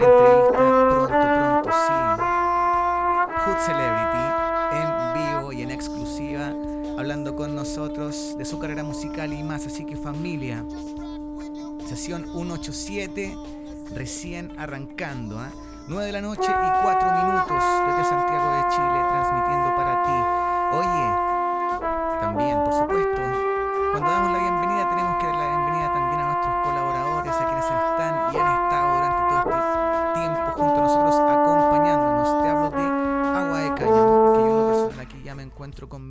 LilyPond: \new Staff \with { instrumentName = "trombone" } { \time 4/4 \tempo 4 = 55 b8 c'8 d'8 e'8 f'4 e'4~ | e'4 d'2.~ | d'1~ | d'2. fis'4 |
f'1 | e'8 d'8 g'4 f'2~ | f'4 e'4 f'4 e'4 | d'2 cis'4 a4 | }